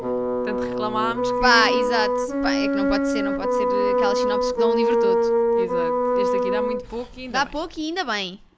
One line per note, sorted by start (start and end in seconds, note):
0.00 1.13 B2
1.14 2.27 B3
2.27 3.40 C#4
3.40 4.53 B3
4.55 5.67 A#3
5.67 6.80 B3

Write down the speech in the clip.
Tanto reclamámos que... Pá, exato. Pá, é que não pode ser, não pode ser aquelas sinopses que dão o livro todo. Exato. Este aqui dá muito pouco e ainda Dá bem. pouco e ainda bem.